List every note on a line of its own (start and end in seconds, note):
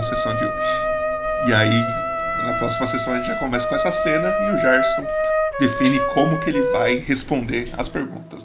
0.00 1.49 D#5
1.49 3.49 E5
3.51 4.50 D#5
4.50 5.00 E5
5.01 5.51 D#5
5.51 6.51 C#5
6.51 7.01 B4